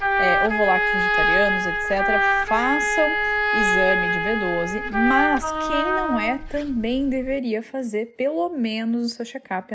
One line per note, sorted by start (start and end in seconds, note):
0.00 0.49 G4
0.49 1.96 G#4
1.97 2.46 G4
2.46 4.91 G#4
4.91 5.41 G4
5.41 6.39 D#4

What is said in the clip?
é, ovo-lacto vegetarianos, etc., façam exame de B12, mas quem não é também deveria fazer pelo menos o seu check-up